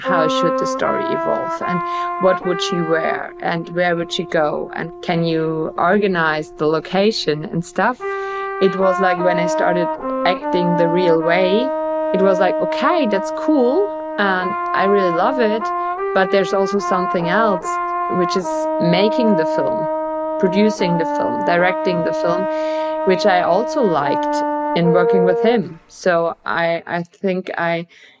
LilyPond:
\new Staff \with { instrumentName = "trombone" } { \time 4/4 \tempo 4 = 75 c'4 e'4 f'4 g'4 | f'1~ | f'2 g'4 f'8 dis'8~ | dis'8 c'8 d'4 dis'2~ |
dis'2 f'4 dis'8 f'8 | g'4 f'8 dis'8 f'4 dis'4~ | dis'2 d'4 dis'4~ | dis'2 d'4 ais4 | }